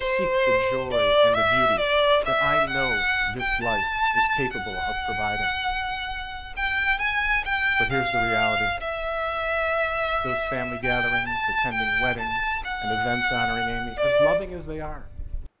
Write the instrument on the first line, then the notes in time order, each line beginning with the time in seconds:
violin
0.00 C5
0.91 D5
1.34 E5
1.77 D5
2.25 E5
2.67 F#5
3.39 G5
3.61 A5
4.50 F#5
6.56 G5
6.98 G#5
7.45 G5
7.89 F5
8.80 E5
10.82 G5
11.26 A5
11.71 G5
12.17 A5
12.64 F#5
13.97 D5